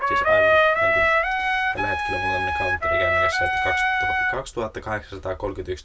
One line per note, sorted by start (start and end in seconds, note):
0.00 0.24 C#5
0.24 0.75 D#5
0.75 1.23 E5
1.23 1.74 F#5
1.76 2.79 G#5
2.81 3.32 E5
3.32 4.34 F#5